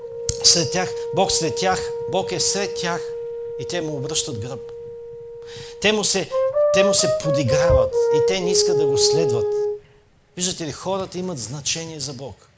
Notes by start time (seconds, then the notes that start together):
0.00 A#4
6.30 C5
6.53 D5
6.98 D#5
7.22 C#5
7.46 C5
7.91 A#4
8.40 G#4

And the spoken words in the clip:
сред тях, Бог сред тях, Бог е сред тях, и те му обръщат гръб. Те му се, те му се подиграват и те не искат да го следват. Виждате ли, хората имат значение за Бог.